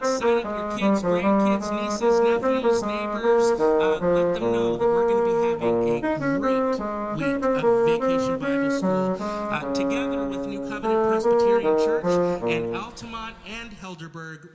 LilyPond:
\new Staff \with { instrumentName = "bassoon" } { \time 4/4 \tempo 4 = 150 c'8 ais8 gis4 g8 f8 g4 | gis4 ais4 c'8 ais8 gis4 | ais4 dis4 f4 ais,4 | ais2 ais,4 dis'8 cis'8 |
c'4 gis4 cis'8 c'8 ais4 | c'4 cis'4 fis4 gis4 | cis2. a4 | ais4 dis4 f4 ais,4 | }